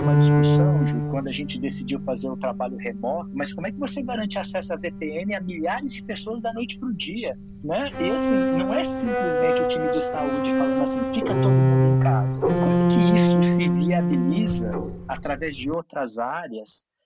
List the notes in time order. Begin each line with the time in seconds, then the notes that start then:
0.00 D3
1.13 G3
7.93 C4
9.05 B3
10.15 C4
11.30 C3
12.47 F3